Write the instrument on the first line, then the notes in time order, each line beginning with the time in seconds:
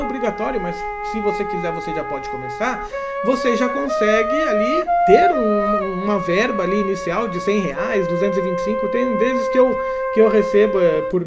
flute
0.00 G#4
2.91 C#5
3.87 D#5
4.86 F5
5.32 D#5
5.80 C#5
7.75 C5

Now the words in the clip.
obrigatório, mas se você quiser você já pode começar, você já consegue ali ter um, uma verba ali inicial de 100 reais, 225. Tem vezes que eu, que eu recebo é, por